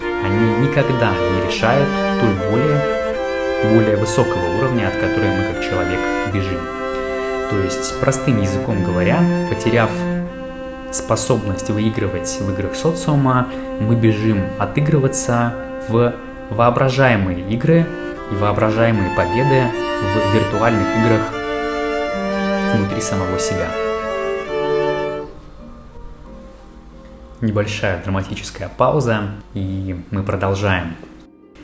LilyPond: <<
  \new Staff \with { instrumentName = "violin" } { \time 4/4 \tempo 4 = 76 ais'4 d''4 g''4 e''4 | g''4 a''4 g''4 f''4 | e''2. a''4~ | a''4 g''2.~ |
g''1~ | g''1 | a''4 ais''4 a''4 f''4~ | f''16 g''8. e''2 d''4 | }
  \new Staff \with { instrumentName = "violin" } { \time 4/4 f'4 ais'4 d''4 c''4~ | c''2.~ c''8 b'8 | c''1~ | c''1~ |
c''1~ | c''1~ | c''4 d''4 e''4 d''4~ | d''2 cis''4 a'4 | }
  \new Staff \with { instrumentName = "viola" } { \time 4/4 d'4 f'4 ais'4 a'4 | g'4 f'4~ f'16 e'8. f'4 | g'2. f'4~ | f'4 e'2.~ |
e'1~ | e'2~ e'8 f'8 g'8 e'8 | f'2 e'4 a'4 | ais'4 a'4. g'8 fis'4 | }
  \new Staff \with { instrumentName = "cello" } { \time 4/4 ais4. a8 g4 a4 | e'4 f'4 e'4 d'4 | c'2 c4 f4 | a8 f8 c'2.~ |
c'1~ | c'2~ c'8 d'8 e'8 c'8 | f'8 e'8 d'4 cis'4 d'4 | g4 a2 d4 | }
>>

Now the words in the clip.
они никогда не решают той боли, более высокого уровня, от которой мы как человек бежим. То есть, простым языком говоря, потеряв способность выигрывать в играх социума, мы бежим отыгрываться в воображаемые игры и воображаемые победы в виртуальных играх внутри самого себя. Небольшая драматическая пауза, и мы продолжаем.